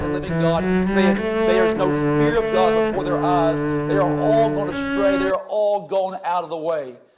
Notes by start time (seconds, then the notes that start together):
0.00 D3
0.28 E3
0.58 F#3
0.87 G3
1.17 A3
1.76 D3
2.35 A3
2.95 D3
4.71 C#4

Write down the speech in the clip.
and living God. They have, there's no fear of God before their eyes. They are all gone astray. They are all gone out of the way.